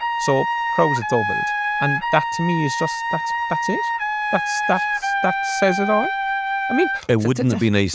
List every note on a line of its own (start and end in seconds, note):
0.00 1.00 A#5
1.00 2.00 G#5
2.00 3.99 A#5
3.99 4.99 G#5
5.01 7.00 G5